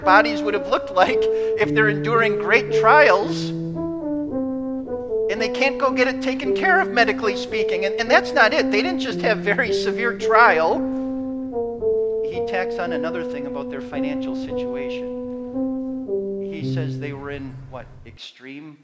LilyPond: \new Staff \with { instrumentName = "tuba" } { \time 4/4 \tempo 4 = 112 d'4 cis'4 a4 d4 | gis4 a4 e4 e'8 d'8 | c'4 b8 a8 b4 c'4 | g4 c'8 b8 a4 b4 |
c'4 f4 g4 a8 b8 | c'4. ais8 a4 ais4 | b2 c'4 b4~ | b4 c'4 g4 c4 | }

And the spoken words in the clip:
bodies would have looked like if they're enduring great trials and they can't go get it taken care of medically speaking. And, and that's not it. They didn't just have very severe trial. He tacks on another thing about their financial situation. He says they were in what? Extreme